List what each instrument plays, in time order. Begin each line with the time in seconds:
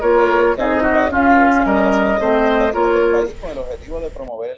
0.00 bassoon A#3, clarinet F4, oboe A#4, flute C#5
0.57 bassoon C4, clarinet D#4, oboe G#4, flute D#5
0.82 oboe F#4
1.08 clarinet C#4, bassoon C#4, oboe F4, flute F5
1.65 bassoon G3, oboe A#4, flute D#5
2.19 bassoon A3, clarinet C4, oboe C5
2.72 bassoon A#3, clarinet F4, oboe A#4, flute C#5